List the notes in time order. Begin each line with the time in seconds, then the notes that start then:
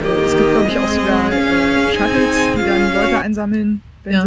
0.00 D#3 A#3 G4 D#5
0.66 G#3 C4 G#4
1.30 C#4 F5
1.93 C4 D#4 G#5
2.55 C#4 F4 F5
2.90 F#4 C#5